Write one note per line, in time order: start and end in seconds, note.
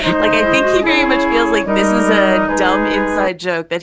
0.00 0.85 G#3
0.00 0.41 D#4
0.00 0.82 C5
0.00 0.84 D#5
0.42 0.60 E4
0.60 0.81 F#4
0.82 1.65 C#3
0.82 1.65 E4
0.82 1.64 G#4
0.82 1.67 C#5
1.65 2.47 G3
1.65 3.28 D#4
1.65 2.48 A#4
1.65 2.48 D#5
2.48 3.28 G#3
2.48 3.28 G#4
2.48 3.28 B4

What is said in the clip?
like, I think he very much feels like this is a dumb inside joke that